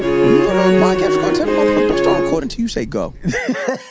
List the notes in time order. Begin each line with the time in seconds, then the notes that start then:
0.00 C#3 F4 G#4 C#5
0.47 F#3 F#4 A#4
0.71 G#4
0.94 D#3 F#4
1.21 F4
1.41 G#3 D#4 G#4 C5
1.90 C#3 F4 C#5